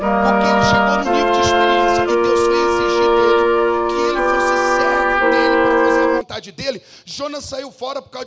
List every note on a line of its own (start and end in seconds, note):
0.00 1.03 G3
0.00 1.05 A#3
0.00 1.04 A#4
0.00 1.04 D#5
1.04 2.06 A3
1.04 5.19 F4
1.04 2.08 C5
1.04 2.05 F5
2.05 4.13 A#3
2.05 4.13 A#4
2.05 5.16 D5
4.13 5.19 B3
4.13 6.20 G4
5.19 6.21 A#3
5.19 6.21 E4
5.19 6.21 C5